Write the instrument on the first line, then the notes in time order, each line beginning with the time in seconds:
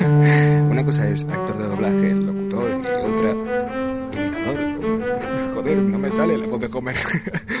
double bass
0.00 D3
1.30 F#3
1.74 G3
2.62 C4
2.82 B3
3.06 A3
3.46 B3
3.68 C4
4.15 D4
4.33 E4
4.55 D4
4.82 A3
4.99 B3
5.23 C4
5.66 G3
6.09 A3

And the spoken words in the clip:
Una cosa es actor de doblaje, locutor, y otra... imitador. Joder, no me sale la voz de Homer.